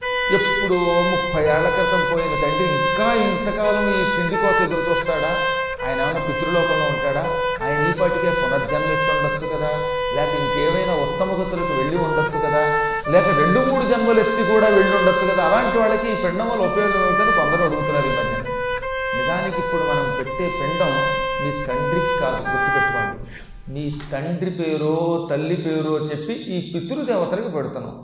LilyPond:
\new Staff \with { instrumentName = "oboe" } { \time 4/4 \tempo 4 = 83 b'4 c''4 b'4 c''4~ | c''4 b'4 a'8 b'8 c''4 | b'8 c''4. b'8 a'8 b'4 | c''4 b'2. |
c''8 ais'8 a'4 d''4 c''4~ | c''2. d''4~ | d''8 c''4 b'8 c''4 b'4 | c''2 b'4 g'4 | }